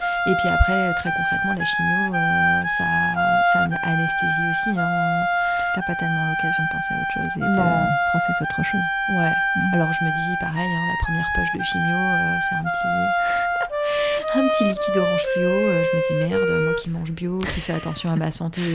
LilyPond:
\new Staff \with { instrumentName = "clarinet" } { \time 4/4 \tempo 4 = 114 f''2 g''4 gis''4 | g''4 gis''4 f''4 g''4~ | g''4 f''2 g''4~ | g''2 f''2 |
g''1 | ais''4 gis''4 g''2 | f''2 d''4 dis''4 | d''4 c''2 ais'4 | }